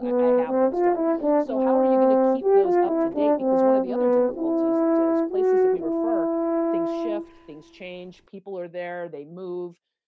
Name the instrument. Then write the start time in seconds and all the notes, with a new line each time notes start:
horn
0.00 B3
0.47 C4
0.72 F4
0.95 E4
1.21 D4
1.46 C4
2.41 G4
2.64 F4
2.87 E4
3.14 D4
3.38 C4
3.85 B3
4.36 E4
5.30 F#4
5.80 E4